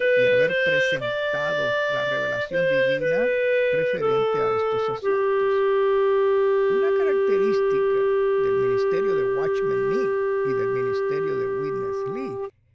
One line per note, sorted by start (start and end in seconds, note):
0.00 0.48 B4
0.48 0.98 C5
1.00 2.50 D5
2.50 3.00 C5
3.00 3.99 B4
3.99 4.99 A4
5.02 12.50 G4